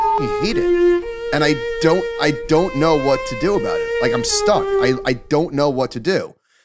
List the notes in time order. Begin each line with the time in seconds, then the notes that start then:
0.00 G#4
0.52 F4
1.02 A#4
2.54 C5
3.54 A#4
4.29 G#4
4.53 G4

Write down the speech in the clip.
I hate it. And I don't I don't know what to do about it. Like I'm stuck. I I don't know what to do.